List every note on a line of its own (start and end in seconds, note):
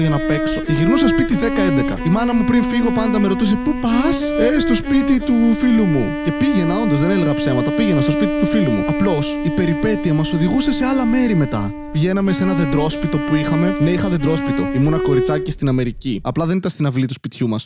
0.00 0.65 D#4
0.66 1.30 E4
1.31 1.96 C#4
1.97 3.89 B3
3.89 4.20 C#4
4.20 4.52 D4
4.54 4.83 E4
4.83 5.16 C#4
5.19 12.25 D4
12.25 12.89 C#4
12.91 14.19 D4
14.19 14.84 C#4
14.85 15.50 F#4